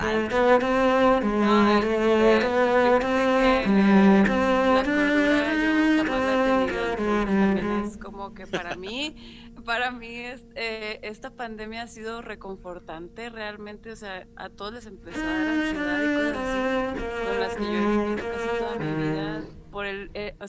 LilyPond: \new Staff \with { instrumentName = "cello" } { \time 4/4 \tempo 4 = 99 a8 b8 c'4 gis4 a4 | b4 c'4 g4 c'4 | d'4 dis'4 c'4 ais8 gis8 | g8 gis8 ais2.~ |
ais1~ | ais1~ | ais4 dis'4 d'4 c'4 | ais4 gis4 ais4 dis4 | }